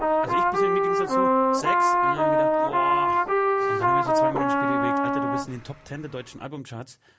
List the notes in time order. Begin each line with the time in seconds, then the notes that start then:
0.00 D#4
0.28 F4
0.54 G4
1.08 C4
1.64 F4
2.17 D#4
2.72 F4
3.28 G4
3.81 F4
4.06 D#4
4.38 C#4